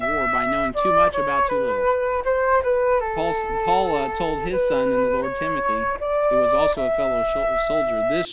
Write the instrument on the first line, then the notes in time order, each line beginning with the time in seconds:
flute
0.00 E5
0.74 D5
1.12 C#5
1.48 B4
2.25 C5
2.63 B4
3.00 A4
4.52 B4
5.22 C#5
6.00 D5
6.76 E5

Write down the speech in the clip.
war by knowing too much about too little. Paul, Paul uh, told his son in the Lord Timothy, who was also a fellow soldier, This